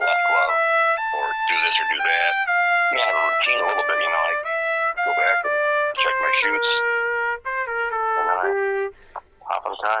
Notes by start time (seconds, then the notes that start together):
0.00 F5
0.47 E5
0.96 A5
1.98 G5
2.46 F5
2.94 E5
3.45 D5
4.44 E5
4.96 F5
5.43 D5
5.96 C5
6.41 A#4
7.44 C5
7.67 A#4
7.90 A4
8.43 G4